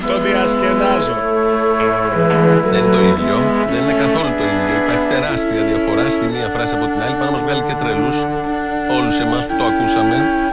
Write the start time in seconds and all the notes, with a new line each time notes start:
0.00 G#3 B3 E4 B4
1.04 A3 C#5
2.12 E3 G#3 B4
2.63 F#3 A3
3.16 G#3 B3 E5
3.66 A3 C#4
4.20 B3 D4 G#4
5.26 C#4 E4 A4
6.31 D4 F#5
7.40 D3
8.44 D4
9.47 C#4 E4 G5